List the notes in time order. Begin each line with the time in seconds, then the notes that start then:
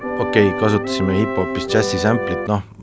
0.00 B3 D4 G4 D5
0.83 C4 E5
1.67 G3 B3 D5
2.10 F4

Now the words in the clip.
okei okay,, kasutasime hip-hopis džässi sample'it, noh,